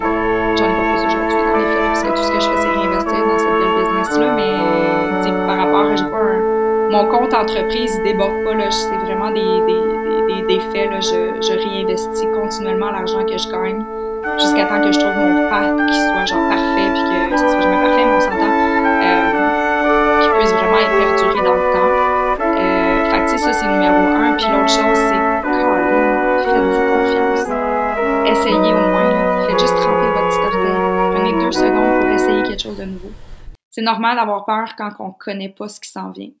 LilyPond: <<
  \new Staff \with { instrumentName = "trumpet" } { \time 4/4 \tempo 4 = 59 cis''4. d''8 e''4 cis''4 | fis''2 e''2~ | e''1~ | e''2 fis''4. g''8 |
a''4 g''4 a''8 g''8 fis''4 | e''4 d''4 e''4 fis''4 | e''4 b'4 fis''4 e''4 | dis''4 cis''2 b'4 | }
  \new Staff \with { instrumentName = "flute" } { \time 4/4 a'2 b'4 a'4~ | a'1~ | a'1~ | a'1~ |
a'4 b'4 a'4. d''8 | cis''4 b'4 a'2~ | a'4 fis'2 gis'8 ais'8 | b'2 ais'4 fis'4 | }
  \new Staff \with { instrumentName = "saxophone" } { \time 4/4 e'1 | d'2 cis'2~ | cis'1~ | cis'2 d'2 |
e'4 d'4 e'4 d'8 a'8~ | a'8 g'8 fis'4 e'4 d'4 | cis'4 d'4 cis'4 b8 cis'8 | dis'8 b8 gis'4 fis'8. e'16 dis'4 | }
  \new Staff \with { instrumentName = "bassoon" } { \time 4/4 a,4 a4 gis4 a4 | d8 e8 fis8 d8 a2~ | a1~ | a2 d'2 |
cis'4 b4 cis'4 d'4 | a4 b4 cis'4 d'4 | a4 b4 ais4 gis4 | fis4 f4 fis4 b,4 | }
>>